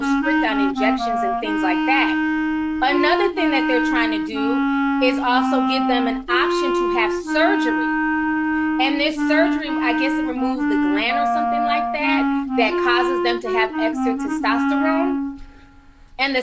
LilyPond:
\new Staff \with { instrumentName = "clarinet" } { \time 4/4 \tempo 4 = 125 cis'8 dis'8 cis'8 c'8 ais4 dis'4~ | dis'2 f'4 dis'4~ | dis'4 cis'2 c'4~ | c'4 f'2 dis'4~ |
dis'2. d'4 | dis'4. c'8 d'4 ais4~ | ais4 cis'4 c'8 f'4. | fis'8 dis'8 c'8 cis'16 dis'16 cis'2 | }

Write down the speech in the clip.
strict on injections and things like that. Another thing that they're trying to do is also give them an option to have surgery and this surgery, I guess it removes the gland or something like that, that causes them to have extra testosterone. And the